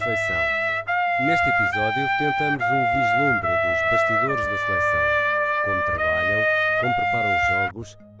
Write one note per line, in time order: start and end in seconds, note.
0.00 0.85 E5
0.86 1.71 F5
1.71 2.57 G5
2.59 3.42 F5
3.42 4.27 E5
4.27 5.97 D5
5.97 6.83 D#5
6.83 7.68 F5